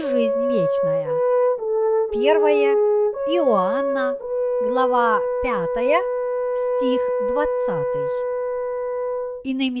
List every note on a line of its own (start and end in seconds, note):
0.00 1.05 C#5
1.05 1.57 B4
1.58 2.08 A4
2.08 3.13 G#4
3.13 4.18 C#5
4.20 9.46 B4